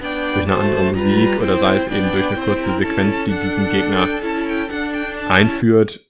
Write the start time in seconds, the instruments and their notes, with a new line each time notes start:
0.00 cello B3, viola D4, violin D5 G5
0.46 cello A3, viola F#4, violin C5 A5
0.93 cello G3, viola F4, violin B4 A#5
1.40 cello C4, viola E4, violin C5 G5
1.88 cello B3, viola D4, violin D5
2.33 cello C4, viola E4, violin C5
2.61 violin A#4
2.81 cello C#4, violin A4 A5
3.28 cello D4, viola D4, violin F#5
3.97 violin G5
4.21 cello C#4, viola E4, violin A5
4.48 violin G5
4.69 viola D4, cello D4, violin F#5
4.93 violin G5
5.15 violin A5
5.38 cello C#4, viola E4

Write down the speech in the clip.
durch eine andere Musik oder sei es eben durch eine kurze Sequenz, die diesen Gegner einführt.